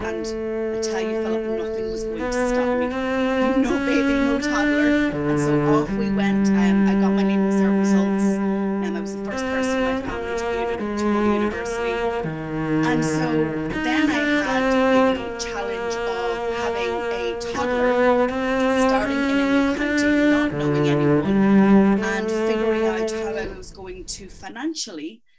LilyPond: \new Staff \with { instrumentName = "cello" } { \time 4/4 \tempo 4 = 82 a2. b4 | c'4 cis'4 d'4 d4 | g1~ | g8. c'4 ais4 gis4 ais16~ |
ais8. dis2 dis'8 d'8 c'16~ | c'8. ais2.~ ais16 | b4 c'4 cis'4 d'4 | d4 g4 a2 | }